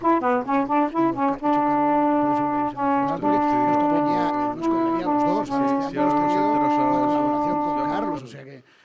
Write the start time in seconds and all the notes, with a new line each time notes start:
0.01 E4
0.20 B3
0.45 C#4
0.67 D4
0.91 E4
1.13 C#4
1.39 D4
2.72 C#4
3.18 D4
4.57 E4
5.01 D4
5.45 C#4
5.92 D4